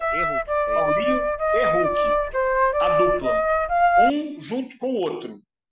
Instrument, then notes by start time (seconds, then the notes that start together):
flute
0.00 E5
0.46 D5
1.38 D#5
1.83 D5
2.33 C5
2.73 D5
3.22 D#5
3.68 F5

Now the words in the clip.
E Hulk, é Paulinho isso. e Hulk. A dupla um junto com o outro.